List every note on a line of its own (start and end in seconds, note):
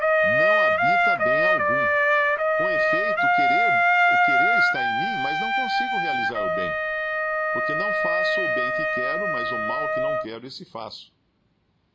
0.00 0.78 D#5
0.78 1.17 F5
1.18 1.58 D#5
1.58 2.37 D5
2.37 3.16 D#5
3.17 4.74 F5
4.74 6.32 G5
6.34 10.26 D#5